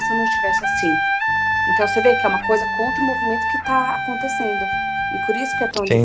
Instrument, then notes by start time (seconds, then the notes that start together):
trumpet
0.00 A5
0.62 G5
1.20 A5
1.80 G5
2.42 A5
3.63 G5